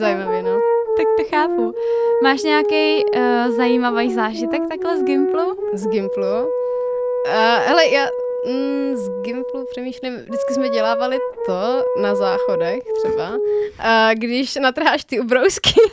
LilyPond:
\new Staff \with { instrumentName = "horn" } { \time 4/4 \tempo 4 = 140 f'8 a'8 ais'4 a'4 f'4 | ais'4. gis'2~ gis'8 | ais'4 gis'8 fis'8 e'4 fis'4~ | fis'4 gis'8 a'8 b'2~ |
b'1~ | b'1 | cis''2 b'8 ais'8 b'4~ | b'2 a'4 gis'4 | }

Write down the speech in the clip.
no. Tak to chápu. Máš nějaký uh, zajímavý zážitek takhle z Gimplu? Z Gimplu? Uh, hele, já mm, z Gimplu přemýšlím, vždycky jsme dělávali to na záchodech třeba, a když natrháš ty ubrousky,